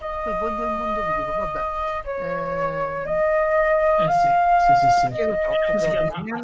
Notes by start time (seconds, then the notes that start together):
0.00 D#5
2.04 C#5
3.06 D#5
4.07 F5
5.09 D#5